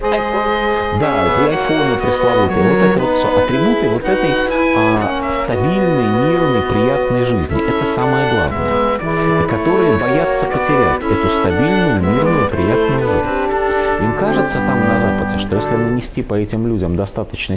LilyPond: <<
  \new Staff \with { instrumentName = "oboe" } { \time 4/4 \tempo 4 = 120 dis''2 e''4 fis''4 | dis''4 cis''4 b'2 | fis''4 gis''4 fis''8 e''8 dis''4~ | dis''2. e''4 |
fis''4 e''4 d''4 cis''4~ | cis''4 d''4 e''4 fis''4 | e''8 d''8 c''4 b'4 a'4~ | a'8 g'2~ g'8 a'4 | }
  \new Staff \with { instrumentName = "horn" } { \time 4/4 c''2 cis''2 | b'4 ais'4 b'4 gis'4 | b'2 cis''4 b'4~ | b'2. a'4~ |
a'4 b'4 gis'4 a'4 | cis''4 b'4 a'2 | b'4 a'4. g'4. | fis'4 d'2 fis'4 | }
  \new Staff \with { instrumentName = "saxophone" } { \time 4/4 gis'2. fis'4~ | fis'4. cis'16 fis'16 dis'4 e'4 | fis'4 e'4 cis'4 fis'4~ | fis'2. e'4 |
d'4 b4 e'2 | fis'2 e'4 d'4 | b4 e'4 d'2~ | d'8 c'8 b2 d'4 | }
  \new Staff \with { instrumentName = "cello" } { \time 4/4 gis2 cis'8 b8 ais4 | b4 fis4 b4 e'4 | dis'4 e'4 ais4 b4~ | b2. cis'4 |
d'4 gis4 e4 a4 | ais4 b4 cis'4 d'4 | gis4 a4 b8 c'8 d'4 | d4 g,2 d4 | }
>>